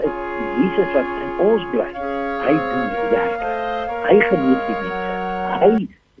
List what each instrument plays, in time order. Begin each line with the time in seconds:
0.00 bassoon C#3, clarinet F4, oboe G#4, flute C#5
1.92 bassoon C#4, oboe C#5, flute F5
1.99 clarinet G#4
2.40 bassoon C4
2.89 clarinet A#4
2.95 bassoon A#3
3.38 bassoon A3, clarinet C5, oboe D#5
3.86 bassoon A#3, clarinet A#4, oboe C#5
4.37 bassoon G#3
4.83 bassoon F#3, flute F#5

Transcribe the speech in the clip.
is Jesus wat in ons bly, hy doen die werke. Hy genees die mense. Hy